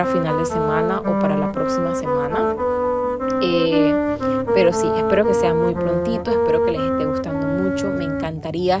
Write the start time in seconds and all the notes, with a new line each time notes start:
0.01 C4
0.26 B3
0.49 A3
1.03 G3
1.54 C4
2.03 B3
2.29 A3
2.56 B3
3.18 C4
3.69 D4
4.19 C4
4.46 A#3
4.70 A3
5.22 A#3
5.74 F3
6.24 A#3
6.74 C4
7.25 C#4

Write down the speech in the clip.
a final de semana o para la próxima semana. Eh, pero sí, espero que sea muy prontito, espero que les esté gustando mucho. Me encantaría